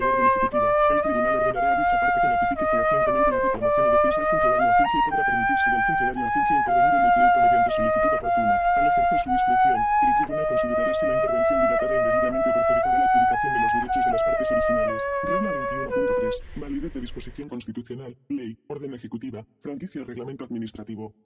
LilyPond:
\new Staff \with { instrumentName = "flute" } { \time 4/4 \tempo 4 = 117 c''4 d''4 dis''4 f''4~ | f''4 dis''4 d''8 c''8 d''4 | dis''4 f''8 ais''8 g''2 | gis''4 f''2 dis''4 |
f''2 fis''4 gis''4 | dis''2 e''4 dis''4 | e''4 fis''4 gis''4 fis''8 e''8 | dis''4 cis''2 b'4 | }